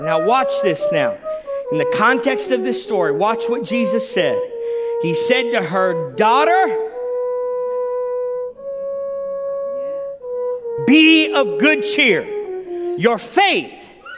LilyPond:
\new Staff \with { instrumentName = "horn" } { \time 4/4 \tempo 4 = 147 dis''4 cis''4 d''4 dis''8 cis''8 | b'4 ais'8 gis'8 fis'4 gis'4 | ais'4 c''4 b'4 ais'4~ | ais'2 b'4 a'4~ |
a'4 b'2.~ | b'4 cis''2.~ | cis''4 b'4 ais'4 gis'4~ | gis'4. ais'8 gis'8 fis'8 f'4 | }